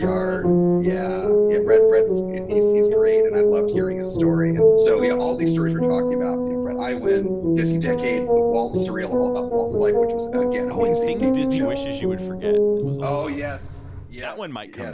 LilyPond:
\new Staff \with { instrumentName = "tuba" } { \time 4/4 \tempo 4 = 145 fis4 f4 fis4 gis4 | a4 fis4 gis4 a4 | gis4 fis4 e4 a4 | b4 e4 b2~ |
b4 g8 fis8 e4 b4 | ais4 fis4 b4 ais8 gis8 | ais4 b4 ais4 c'4 | cis'4 fis4 gis4 cis4 | }